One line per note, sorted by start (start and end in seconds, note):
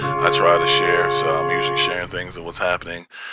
0.00 1.97 C#3
0.00 1.97 F4
0.00 1.99 G#4
0.00 1.97 C#5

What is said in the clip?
I try to share. So I'm usually sharing things of what's happening,